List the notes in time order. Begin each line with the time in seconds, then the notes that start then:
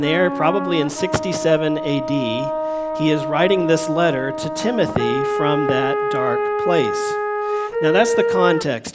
0.00 C#4
0.91 D#4
4.98 G#4
7.71 A#4